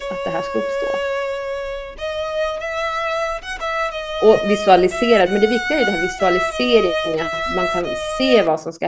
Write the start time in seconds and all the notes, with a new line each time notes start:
0.00 C#5
1.98 D#5
2.60 E5
3.42 F#5
3.60 E5
3.91 D#5
4.91 E5
5.26 F#5
6.19 E5
6.51 D#5
7.17 E5
7.83 D#5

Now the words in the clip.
att det här ska uppstå. Och visualisera. Men det viktiga är ju det här visualiseringen, att man kan se vad som ska